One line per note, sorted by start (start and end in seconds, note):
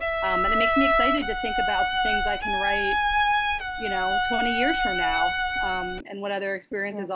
0.00 1.20 E5
1.22 2.41 F#5
2.41 3.59 G#5
3.59 5.99 F#5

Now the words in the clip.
Um, and it makes me excited to think about the things I can write, you know, 20 years from now, um, and what other experiences yeah.